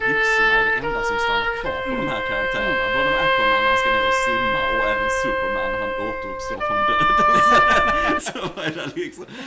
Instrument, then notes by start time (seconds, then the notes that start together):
oboe
0.00 A4
0.82 A#4
1.64 C5
6.59 D5